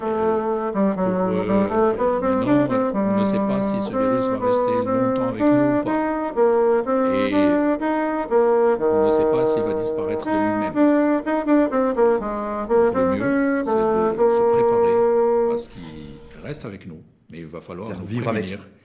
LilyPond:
\new Staff \with { instrumentName = "bassoon" } { \time 4/4 \tempo 4 = 123 a4. g8 fis4 g8 a8 | b8 c'8 d'8 c'8 g2 | c'4 b4 c'4 d'4 | dis'4 ais4 c'4 d'4 |
dis'4 ais4 dis2~ | dis4 dis'4 d'4 dis'8 d'8 | c'8 ais8 gis4 ais8 c'8 cis'4 | a4 ais2. | }